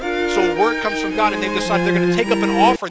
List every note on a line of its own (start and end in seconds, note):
0.00 0.56 D4
0.00 0.57 F4
0.00 1.11 A#4
0.00 0.55 F5
0.55 1.11 D#4
0.55 1.68 D#4
0.55 1.09 G5
1.09 1.65 G#3
1.09 2.23 C5
1.09 2.20 G#5
1.65 2.20 F3
1.65 2.24 F4
2.20 2.76 G3
2.20 2.76 E4
2.20 2.76 A#4
2.20 2.76 A#5